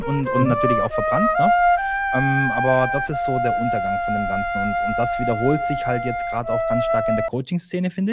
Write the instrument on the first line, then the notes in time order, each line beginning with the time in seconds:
flute
0.01 A#4
0.24 C5
0.44 D5
0.90 D#5
1.34 F5
1.76 G5
3.10 F5
6.43 E5